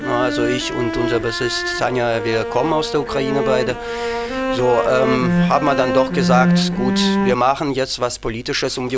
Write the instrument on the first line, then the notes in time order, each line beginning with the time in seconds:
cello
0.00 D4
0.60 E4
1.22 F4
1.84 A#3
3.07 A3
3.71 A#3
4.29 C4
4.59 A#3
4.89 A3
5.20 F3
5.52 C4
6.09 F3
6.75 G3